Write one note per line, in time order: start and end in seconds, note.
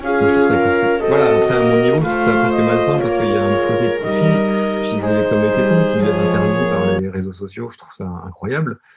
0.00 1.00 C#4
0.00 1.01 F4
0.00 0.53 G#4
0.00 0.99 F5
0.53 1.00 A#4
0.99 1.51 C4
0.99 2.01 F#4
0.99 1.50 A4
0.99 1.99 D#5
1.51 2.00 A#3
1.51 2.01 A#4
2.00 3.00 A3
2.00 3.99 F4
2.00 3.00 C5
2.00 2.51 F5
2.51 2.99 D#5
2.99 3.50 A#3
2.99 5.00 A#4
2.99 3.99 C#5
3.50 4.00 G#3
3.99 5.02 G3
3.99 5.99 D#4
3.99 5.02 D#5
5.01 5.51 G#3
5.01 6.99 G#4
5.01 6.02 C5
5.51 6.00 G3
6.00 6.99 F3
6.00 6.51 G#3
6.00 6.99 C#5
6.52 6.99 A#3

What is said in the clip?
Moi, je trouve ça presque. Voilà, après, à mon niveau, je trouve ça presque malsain, parce qu'il y a un côté petite fille, puis comme les tétons qui deviennent interdits par les réseaux sociaux, je trouve ça incroyable.